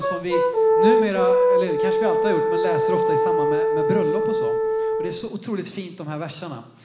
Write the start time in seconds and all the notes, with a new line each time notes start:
0.00 C#5
0.29 B4
0.53 A4
1.14 B4
1.66 A4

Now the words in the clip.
som vi numera, eller det kanske vi alltid har gjort, men läser ofta i samband med, med bröllop och så. Och det är så otroligt fint de här verserna.